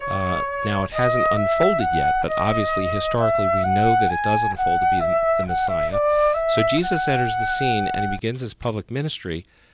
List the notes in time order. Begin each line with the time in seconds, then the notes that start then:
0.00 C#5
0.92 D#5
1.36 E5
1.79 F#5
2.26 D#5
3.18 E5
3.63 F#5
4.08 G#5
4.56 F#5
5.00 E5
5.47 F#5
5.68 E5
5.91 D5
6.33 E5
6.81 F#5